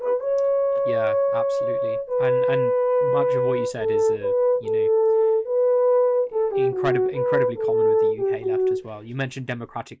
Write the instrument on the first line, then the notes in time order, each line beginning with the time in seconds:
horn
0.00 B4
0.20 C#5
2.07 B4
3.77 A4
4.21 B4
4.63 A4
5.45 B4
6.31 A4
6.51 G4
6.71 F#4
7.13 B4
7.55 A4
8.17 G4
8.41 F#4